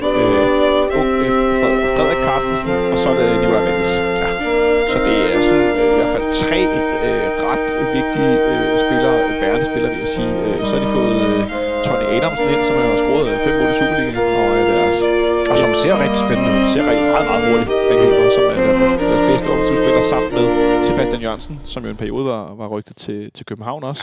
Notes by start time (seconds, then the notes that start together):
0.00 B3 D4 G4 D5
0.89 C4 E5
1.80 C3
2.63 F3 A4 F5
4.39 A#3 D4 A#4
4.86 C4 D#4
5.31 D4 F4
5.74 A#3 D4
6.15 D#4 G5
7.95 D#3
10.14 F3
10.57 G3 D#5
11.48 G#3 C5 F5
12.34 A#3 D4 A#4
13.23 D#3 D#4 G5
14.12 A#3 F4 F5
15.01 D5
15.46 A3
15.88 G3 A#3 D#5
16.33 C4
16.75 D3 D4 F5
17.22 A#3
17.65 D#3 G4 D#5
18.10 D5
18.53 F3 C4 C5
18.97 D4 A#4
19.40 D#4 A4 C5
20.30 A#2 D4 F4 A#4